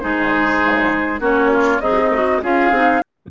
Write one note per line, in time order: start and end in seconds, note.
0.00 1.20 G#3
0.00 1.19 D#4
0.00 1.20 G#4
0.00 1.20 C5
1.19 1.79 A#3
1.19 1.79 C#4
1.19 1.50 F#4
1.19 1.80 C#5
1.53 1.81 F4
1.80 2.41 C4
1.80 2.41 D#4
1.80 2.11 G#4
1.80 2.40 D#5
2.13 2.42 F#4
2.42 2.71 C#4
2.42 2.72 F4
2.42 3.02 G#4
2.42 3.02 F5
2.71 3.01 C4
2.71 3.02 D#4